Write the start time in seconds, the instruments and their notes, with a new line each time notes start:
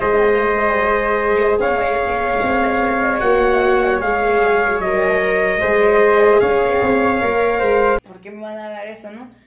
0.00 tuba G#3, viola G#4, flute C5, trumpet D#5
1.59 tuba C#4, flute C#5, trumpet F5
2.42 tuba C4
3.19 tuba A#3, viola F#4, trumpet F#5
4.00 tuba G#3, viola G#4, trumpet F5
4.79 tuba F#3, viola A#4, trumpet D#5
5.60 tuba G#3, viola G#4, flute C5
6.40 tuba C#4, flute C#5, trumpet F5
6.82 tuba C4
7.21 tuba A#3, viola A#4
7.59 tuba G#3, flute C5